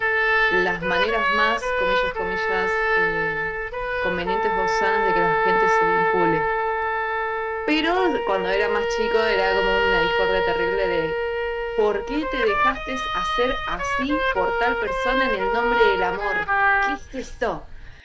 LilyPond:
\new Staff \with { instrumentName = "oboe" } { \time 4/4 \tempo 4 = 113 a'4. b'8 cis''4 b'4 | a'2. b'4 | a'1~ | a'2. ais'4~ |
ais'1~ | ais'2. c''8 d''8 | dis''2 cis''8 c''8 ais'4 | c''4 ais'4. gis'8 g'4 | }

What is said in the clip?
las maneras más, comillas, comillas, eh, convenientes o sanas de que la gente se vincule. Pero cuando era más chico era como una discordia terrible de ¿por qué te dejaste hacer así por tal persona en el nombre del amor? ¿Qué es eso?